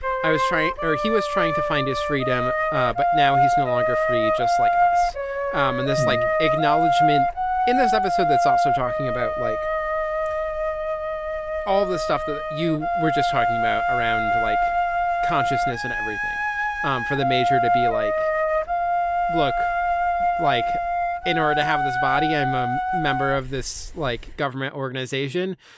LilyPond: \new Staff \with { instrumentName = "flute" } { \time 4/4 \tempo 4 = 82 c''4 d''2 dis''4 | f''4 dis''4 f''4 cis''4 | dis''4 f''4 fis''4 f''4 | dis''1~ |
dis''4. f''2~ f''8~ | f''4. gis''2 f''8~ | f''8 dis''4 f''2~ f''8~ | f''4 fis''2. | }